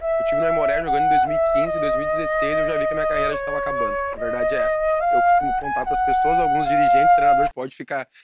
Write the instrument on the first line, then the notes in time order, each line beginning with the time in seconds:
flute
0.00 E5
0.84 F#5
1.26 E5
1.66 D#5
3.31 C#5
4.17 D#5
5.00 F5
5.39 F#5
5.62 G#5
5.83 F#5
6.65 F5